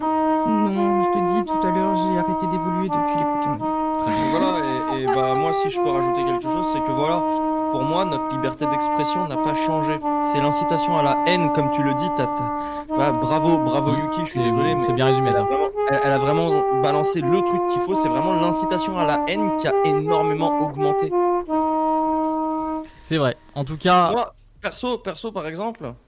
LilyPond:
\new Staff \with { instrumentName = "saxophone" } { \time 4/4 \tempo 4 = 84 dis'4 f'4 dis'2 | d'4 dis'2 g'4 | f'4 dis'2. | d'4 dis'4 d'2~ |
d'2 dis'2 | f'4 g'4 gis'4 g'4 | f'4 dis'4. d'8 dis'8 g'8 | gis'8 d'8 g'8 f'8 dis'2 | }